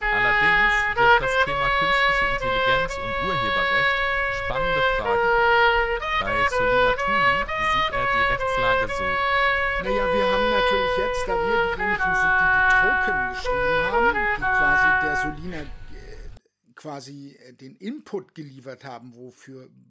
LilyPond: \new Staff \with { instrumentName = "oboe" } { \time 4/4 \tempo 4 = 125 gis'2 ais'8 c''8 cis''4~ | cis''4 c''4 cis''2~ | cis''4. c''4 ais'4.~ | ais'8 dis''8 cis''8 b'4 cis''4 dis''8~ |
dis''8 cis''4 c''4 cis''4.~ | cis''8 b'2. ais'8~ | ais'8 gis'8 fis'2. | b'4 ais'8 gis'8 fis'2 | }